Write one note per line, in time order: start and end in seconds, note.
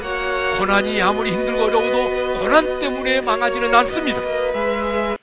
0.00 0.64 A#3
0.00 4.53 F#4
0.00 0.64 C#5
0.00 0.66 F#5
0.64 3.22 B3
0.64 3.22 B4
0.64 3.25 D#5
3.23 3.87 A#3
3.23 3.90 C#5
3.23 3.89 C#5
3.89 4.23 B3
3.89 5.16 B4
3.89 4.53 D#5
4.23 4.53 A#3
4.53 5.16 G#3
4.53 5.16 G#4
4.53 5.16 E5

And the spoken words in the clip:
고난이 아무리 힘들고 어려워도 고난 때문에 망하지는 않습니다.